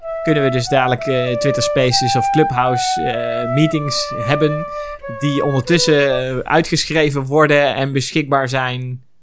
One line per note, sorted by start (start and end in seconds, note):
0.00 0.62 E5
0.64 0.95 F#5
0.97 1.25 E5
1.25 1.88 D5
1.88 2.51 G5
2.51 3.12 F#5
3.12 3.73 E5
3.73 4.98 D5
5.01 5.63 C#5
5.65 5.96 B4
5.96 6.08 C#5
6.08 6.23 D5